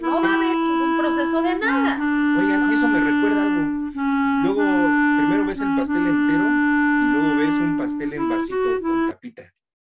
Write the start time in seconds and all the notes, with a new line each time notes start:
0.00 E4
1.61 C#4
1.96 D4
3.92 C#4
4.54 D4
5.54 C#4
5.85 D4
8.15 E4
8.48 F#4
8.80 E4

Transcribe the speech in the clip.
no va a haber ningún proceso de nada. Oigan, y eso me recuerda algo. Luego, primero ves el pastel entero y luego ves un pastel en vasito con tapita.